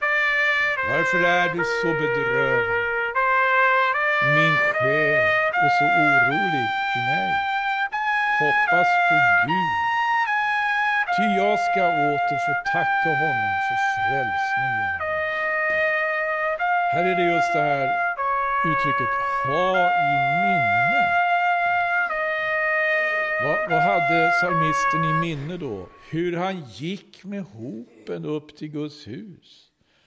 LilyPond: \new Staff \with { instrumentName = "trumpet" } { \time 4/4 \tempo 4 = 76 d''4 c''4 ais'2 | c''4 d''4 dis''4 f''4 | g''2 gis''4 f''4 | ais''4 gis''4 f''2 |
g''2. dis''4~ | dis''4 f''2 cis''4~ | cis''4 f''2. | dis''2 f''4 cis''4 | }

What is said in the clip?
Varför är du så bedrövad, min själ, och så orolig i mig? Hoppas på Gud, ty jag ska åter få tacka honom för frälsning genom honom. Här är det just det här uttrycket ha i minne. Vad, vad hade psalmisten i minne då? Hur han gick med hopen upp till Guds hus.